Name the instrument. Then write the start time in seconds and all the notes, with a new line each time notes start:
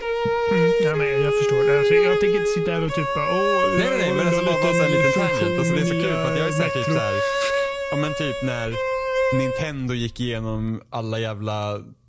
violin
0.00 A#4
0.93 G#4
2.88 C#5
3.84 C5
5.79 C#5
8.71 C5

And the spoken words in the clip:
Mm, nej, men jag förstår. Alltså, jag tänker inte sitta här och typ bara, åh, Nej, nej, nej, men alltså bara, så en liten tangent. Alltså, det är så kul för att jag är här, typ så här, ja men typ när Nintendo gick igenom alla jävla